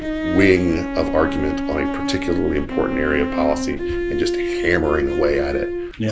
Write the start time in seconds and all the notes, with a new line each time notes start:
0.00 D#4
0.54 C#4
2.68 C4
3.78 F4